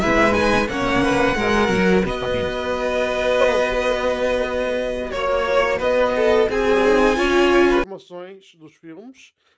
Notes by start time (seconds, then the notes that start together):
0.00 G#3 E4 B4 E5
0.31 D#4 G#5
0.68 A#3 C#4 C#5 F#5
1.02 B4
1.35 G#3 F#4 A#4
1.68 F#3
2.05 B3 B4 D#5
5.11 A#3 C#5
5.77 B3 B4 D#5
6.16 A4
6.49 C4 G#4 G#5
6.85 D#4
7.16 C#4 F4 C#5
7.70 B4